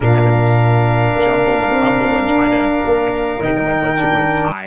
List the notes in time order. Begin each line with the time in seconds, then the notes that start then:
0.00 A#2 D4 A#4 F5
1.15 A#3
1.70 C4
2.26 D4
2.85 A#3
3.39 D#3 D#4 G5
3.96 D4